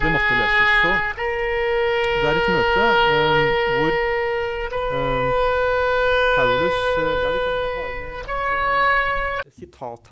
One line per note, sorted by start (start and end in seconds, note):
0.00 1.13 G#4
1.17 4.70 A#4
4.71 8.24 B4
8.27 9.43 C#5